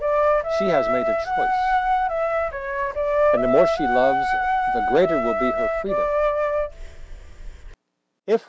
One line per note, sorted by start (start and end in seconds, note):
0.00 0.42 D5
0.43 1.24 E5
1.24 2.08 F#5
2.08 2.50 E5
2.51 2.93 C#5
2.95 3.36 D5
3.36 3.76 E5
3.76 5.01 F#5
5.01 5.85 E5
5.87 6.71 D5